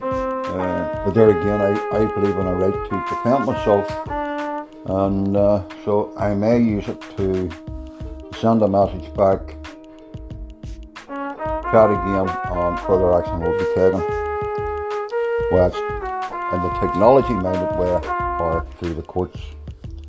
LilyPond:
\new Staff \with { instrumentName = "trombone" } { \time 4/4 \tempo 4 = 103 c'4 dis'4 gis'2~ | gis'4 f'4 dis'4 d'4 | dis'1~ | dis'1~ |
dis'2. cis'8 dis'8 | f'4 fis'8 f'8 dis'4 ais'4 | gis'2 ais'4 gis'8 fis'8 | f'2 dis'4 f'4 | }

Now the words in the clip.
Uh, but there again, I, I believe in a right to defend myself. And uh, so I may use it to send a message back, chat again, and further action will be taken. Whether it's in the technology minded way or through the courts.